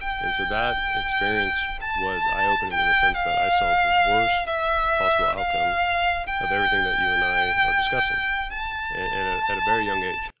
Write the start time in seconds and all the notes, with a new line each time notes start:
0.00 G5
1.80 A5
2.70 G5
3.14 F5
4.46 E5
5.36 F5
6.26 G5
8.50 A5